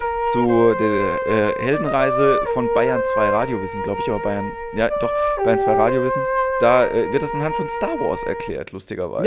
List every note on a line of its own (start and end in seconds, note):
0.00 0.47 A#4
0.48 1.70 C5
1.71 1.83 D5
1.83 1.95 D#5
1.97 2.45 D5
2.45 2.94 A#4
2.94 3.38 C5
3.38 4.84 A#4
4.88 5.37 D5
5.37 5.86 G4
5.86 6.80 C5
6.80 8.51 A#4